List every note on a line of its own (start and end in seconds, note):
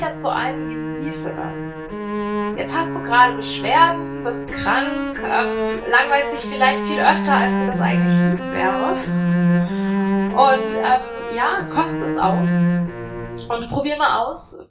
0.00 1.89 D#3
1.89 2.54 G#3
2.54 4.48 C#3
4.50 5.15 C#4
5.16 5.78 A3
5.78 6.42 A#3
6.42 7.07 G#3
7.07 7.72 G3
7.72 8.37 F3
8.38 9.02 C4
9.06 9.67 F3
9.67 10.30 G3
10.30 10.94 A3
10.94 11.58 A#3
11.60 12.22 D#3
12.22 12.86 F3
12.86 13.50 A#2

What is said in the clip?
dazu ein, genieße das. Jetzt hast du gerade Beschwerden, bist krank, ähm, langweilst dich vielleicht viel öfter, als dir das eigentlich lieb wäre. Und ähm, ja, kost es aus und probier mal aus,